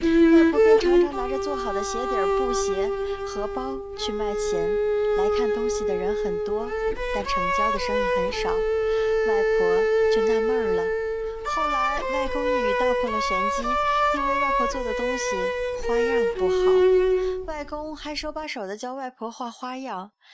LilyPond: \new Staff \with { instrumentName = "viola" } { \time 4/4 \tempo 4 = 110 e'4 a'8 f'8 g'2~ | g'2.~ g'16 gis'8.~ | gis'1~ | gis'16 a'8 b'8 cis''4 b'4 a'8.~ |
a'1~ | a'4 d''4 c''8 b'4. | cis''4 d''4 cis''4 b'4~ | b'4 ais'4 fis'2 | }